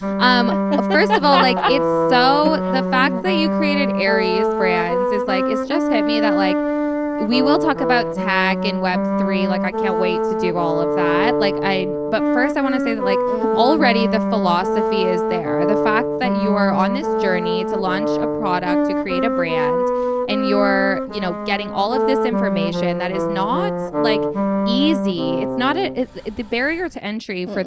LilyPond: \new Staff \with { instrumentName = "bassoon" } { \time 4/4 \tempo 4 = 74 g4. fis8 e4 fis4 | g4 a4 b8 c'8 d'4~ | d'4 d8 e8 fis4 g4 | a4 d2 d'8 cis'8 |
b8 a8 g4 a4 d4 | g4 a4 d4 d'8 c'8 | b4 c'4 gis4 a8 g8 | f8 e8 f8 d8 g4 c4 | }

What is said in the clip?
Um, first of all, like it's so the fact that you created Aries brands is like it's just hit me that like we will talk about tech and web three. Like I can't wait to do all of that. Like I but first I want to say that like Mhm. already the philosophy is there. The fact that you are on this journey to launch a product, to create a brand, and you're, you know, getting all of this information that is not like easy. It's not a it's the barrier to entry for Mm-mm.